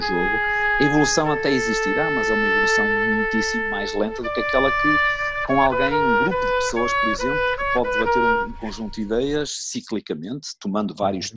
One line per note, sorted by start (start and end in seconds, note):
0.00 1.24 G#4
1.24 4.20 A4
4.23 5.48 D5
5.48 5.69 C#5
5.70 5.90 B4
5.90 6.29 A#4
6.29 6.72 B4
6.75 7.17 C#5
7.19 7.57 B4
7.57 7.78 C#5
7.83 8.04 B4
8.04 8.47 A#4